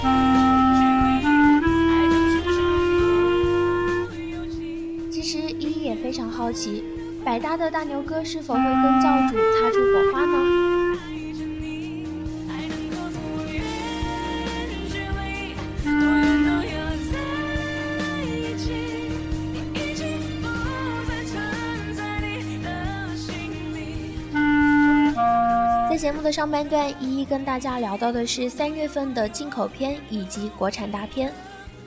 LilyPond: \new Staff \with { instrumentName = "clarinet" } { \time 4/4 \tempo 4 = 74 c'4. d'8 e'4 f'4~ | f'4 e'2.~ | e'2~ e'8 c'4 a'8 | g'8 f'4 dis'2~ dis'8~ |
dis'2.~ dis'8 d'8~ | d'8 dis'2.~ dis'8~ | dis'1~ | dis'2 d'4 ais4 | }